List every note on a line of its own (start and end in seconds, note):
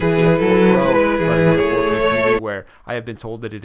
0.00 0.40 E3
0.00 2.00 E4
0.00 0.38 G#4
0.00 1.57 B4
0.38 0.80 F#3
0.38 0.78 A4
0.80 1.19 G#3
0.80 1.17 B4
1.17 1.59 E3
1.17 1.97 G#4
1.57 2.39 A3
1.57 2.37 C#5
2.00 2.39 A4
2.00 2.39 C#5